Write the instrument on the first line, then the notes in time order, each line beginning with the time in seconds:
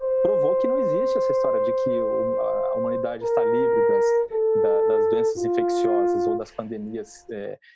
horn
0.00 C5
3.20 A#4
4.30 A4
5.36 F4